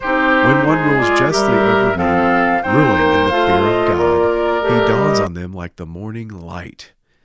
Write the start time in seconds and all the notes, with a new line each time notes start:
0.00 C4 D#4 G4 C5
0.67 G#3 G#4
0.97 F4 D5
1.29 G3 G4 A#4 E5
1.94 F3 C4 A4 F5
2.62 C4 D#4 C5 G5
2.97 A#3
3.29 A3 F4 F5
3.62 D#5
3.97 A#3 A#4 D5
4.61 A3 G4
4.94 G3 D#5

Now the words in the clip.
When one rules justly over men, ruling in the fear of God, he dawns on them like the morning light,